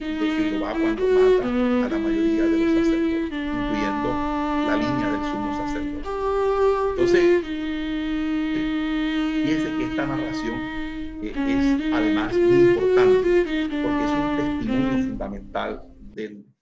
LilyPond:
\new Staff \with { instrumentName = "viola" } { \time 4/4 \tempo 4 = 127 dis'4. e'8 fis'4 b4 | e'2. d'4~ | d'1~ | d'8. g'2 f'4 dis'16~ |
dis'1~ | dis'1 | cis'4 dis'4 f'4 fis'4 | f'8 dis'8 d'2 c'4 | }